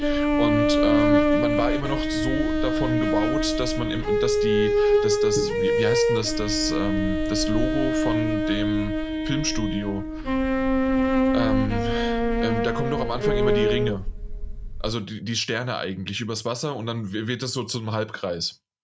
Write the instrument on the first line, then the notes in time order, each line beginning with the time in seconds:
viola
0.00 D4
1.83 D#4
4.03 G#4
5.49 A#4
6.24 D#4
10.24 C4
11.69 A#3
13.19 G#3